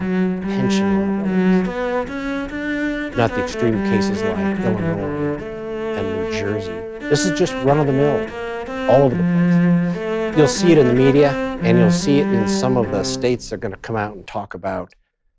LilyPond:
\new Staff \with { instrumentName = "cello" } { \time 4/4 \tempo 4 = 145 fis4 g2 fis4 | b4 cis'4 d'4. cis'8 | b8 a8 g4 a8 g8 fis8 e8 | d4 a2.~ |
a4 d'4 c'8 ais8 a4 | ais4 c'4 f2 | a4 b8 g8 a8 b8 c'4 | f4 g2 c4 | }